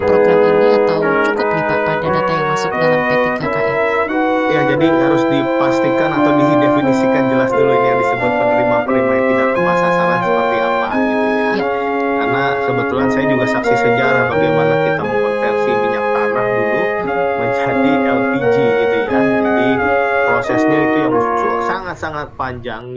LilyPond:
<<
  \new Staff \with { instrumentName = "trumpet" } { \time 4/4 \tempo 4 = 88 gis'4. ais'8 b'4 cis''4 | dis''4 e''4 fis''4 g''4~ | g''2. f''4~ | f''4 e''4 gis''4 g''4 |
gis''4 f''2 dis''4 | f''4 g''4 gis''2 | dis''4 f''2 fis''4 | gis''8 fis''8 f''4 dis''4 cis''4 | }
  \new Staff \with { instrumentName = "horn" } { \time 4/4 dis'2 gis'8 b'4 ais'8 | b'4 ais'4 b'2 | c''4 d''4 c''2 | d''4 c''2 cis''4 |
gis'1 | cis''8 c''8 cis''4 c''2~ | c''4 cis''2. | dis''4 cis''4 ais'2 | }
  \new Staff \with { instrumentName = "trombone" } { \time 4/4 b4. cis'8 dis'4 fis'4~ | fis'4 e'4 fis'4 e'4~ | e'4 f'4 e'4 f'4 | d'4 g'4 f'2 |
dis'4 cis'2 dis'4 | ais'8 gis'8 ais'4 gis'2~ | gis'2. ais'4 | gis'2 fis'4 f'4 | }
  \new Staff \with { instrumentName = "tuba" } { \time 4/4 gis2. fis4 | b4 cis'4 dis'4 e'4~ | e'4 d'4 c'4 a4 | b4 c'4 f4 ais4 |
c'4 cis'2 c'4 | ais4 dis4 gis2~ | gis4 cis'4 c'4 ais4 | c'4 cis'4 dis'4 ais4 | }
>>